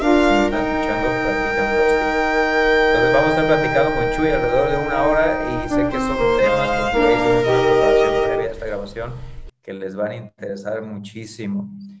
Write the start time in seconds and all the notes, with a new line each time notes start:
0.00 D4 F4 A#4 F5
0.51 D#4 G5
1.56 D#3
4.90 D#4
5.69 D4
5.90 C4 C5
6.17 A#3
6.40 G#3 F5
6.92 A#3 D4 A#4
7.43 D#3 G4 D#5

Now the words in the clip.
si nos están escuchando, practican CrossFit. Entonces vamos a estar platicando con Chuy alrededor de una hora y sé que son temas, porque ya hicimos una preparación previa a esta grabación, que les van a interesar muchísimo.